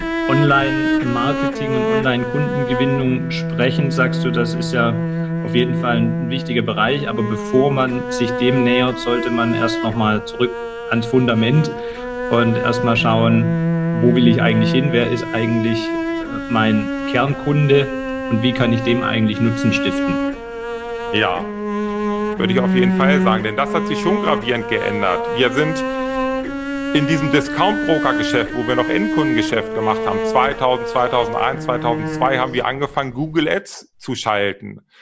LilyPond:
\new Staff \with { instrumentName = "cello" } { \time 4/4 \tempo 4 = 59 e'8 dis'8 cis'8 a8 b4 e4~ | e2~ e8. gis4 b16~ | b8. e'4 ais2 b16~ | b8. e2 e'4~ e'16 |
cis'4 c'2 cis'4 | ais4 gis4 fis4 gis4 | ais4 c'4 cis'4 d'4 | dis'4 a4 ais4 dis4 | }